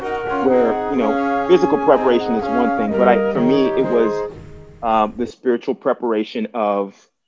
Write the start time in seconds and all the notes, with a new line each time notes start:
0.00 D#4 F#4 A#4 F#5
0.28 C#4 F4
0.48 C4 D#4 G#4
0.97 C#4 F5
1.44 G#5
1.91 C4 D#4
2.17 F#5
2.41 C#4 F5
2.87 G3 A#3 A#4 D#5
3.34 D#3 D#4 G#4 C#5
3.61 G4
3.82 G#3 G#4 C5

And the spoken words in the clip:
where you know physical preparation is one thing but I for me it was um, the spiritual preparation of